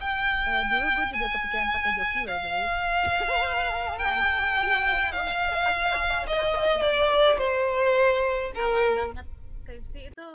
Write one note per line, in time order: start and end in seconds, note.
0.00 1.12 G5
1.12 2.26 G#5
2.27 3.98 F5
3.98 5.12 G5
5.12 6.26 F5
6.27 6.82 D#5
6.82 7.37 D5
7.37 8.52 C5
8.54 9.11 A#4